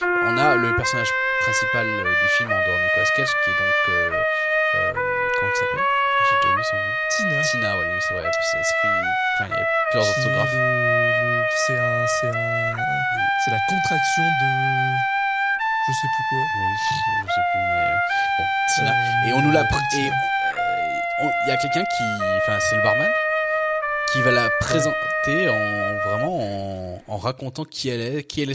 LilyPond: \new Staff \with { instrumentName = "trumpet" } { \time 4/4 \tempo 4 = 73 f'4 c''4. d''8 dis''4 | d''4 dis''4 b'4 cis''4 | dis''2 e''4 fis''8 e''8 | dis''2. e''8 fis''8 |
g''2. a''4~ | a''4 f''4 g''2 | gis''8 g''8 f''2 dis''4~ | dis''4 d''4 dis''2 | }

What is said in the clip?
On a le personnage principal euh, du film en dehors de Nicolas Cage, qui est donc, euh, euh, comment elle s'appelle? J'ai déjà oublié son nom. Tina. Tina, oui, oui, c'est vrai. C'est écrit, enfin, il y a plusieurs orthographes. le, le, c'est un, c'est un, c'est la contraction de, je sais plus quoi. Oui, je sais plus, mais bon, Tina. Euh, et on nous l'a et il y a quelqu'un qui, enfin, c'est le barman? Qui va la présenter en vraiment en, en racontant qui elle est, qui elle est